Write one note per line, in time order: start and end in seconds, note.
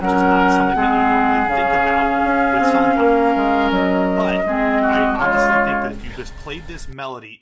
0.00 0.74 F#3
0.00 0.73 C#4
0.00 0.75 A#4
0.00 1.48 F#5
0.73 1.47 G#3
0.73 1.47 C4
0.73 2.95 G#4
1.47 2.21 C#3
1.47 4.44 C#4
1.47 3.71 F5
2.24 2.59 C#4
2.59 2.96 C4
2.95 3.35 A#3
2.95 4.43 A#4
3.36 3.70 G#3
3.70 4.44 F#3
3.70 5.18 D#5
4.45 5.19 G#3
4.45 5.19 C4
4.45 4.82 G#4
4.82 5.18 F#4
5.18 5.93 C#3
5.18 5.93 G#3
5.18 5.92 F4
5.18 5.92 C#5